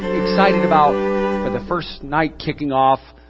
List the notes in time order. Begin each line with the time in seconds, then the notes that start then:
0.00 F#3 D4 A4 C5
0.82 G3 G4 B4